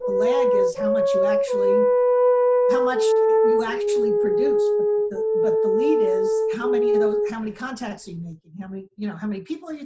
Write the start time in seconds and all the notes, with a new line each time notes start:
0.00 B4
0.75 C#5
1.47 B4
2.93 A4
3.66 G#4
5.14 A4
6.60 G#4